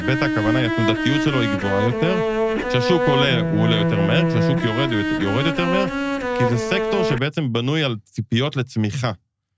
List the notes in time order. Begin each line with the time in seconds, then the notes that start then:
0.00 D#4
0.65 E4
0.95 D#4
1.28 C#4
1.62 B3
1.91 A3
2.62 B3
3.28 E3
4.59 E4
4.89 D#4
5.23 C#4
5.56 C4
5.88 C#4
6.21 B3
6.52 A3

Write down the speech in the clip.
בטא, הכוונה היא, התנודתיות שלו היא גבוהה יותר. כשהשוק עולה, הוא עולה יותר מהר, כשהשוק יורד, הוא יורד יותר מהר, כי זה סקטור שבעצם בנוי על ציפיות לצמיחה.